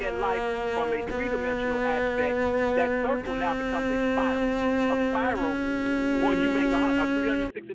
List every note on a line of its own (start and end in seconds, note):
0.00 1.07 A#3
1.10 3.24 B3
3.25 5.36 C4
5.36 7.50 C#4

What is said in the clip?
at life from a three dimensional aspect, that circle now becomes a spiral. A spiral, when you make a, a 360